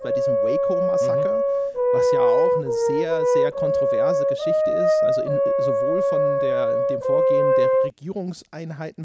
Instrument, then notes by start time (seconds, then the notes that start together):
horn
0.00 C#5
1.74 B4
2.65 A#4
3.07 B4
3.51 C#5
4.38 D#5
5.26 C#5
7.01 C5